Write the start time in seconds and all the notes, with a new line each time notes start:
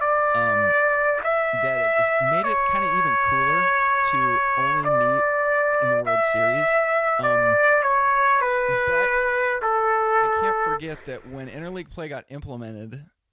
0.00 D5
1.23 E5
2.43 C#5
4.84 D5
6.05 E5
7.22 D5
7.83 C#5
8.41 B4
9.62 A4